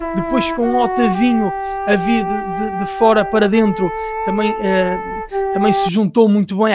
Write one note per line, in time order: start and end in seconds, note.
0.00 0.57 E4
0.61 1.14 F#4
1.14 3.49 G4
3.51 5.27 A4
5.30 5.89 G4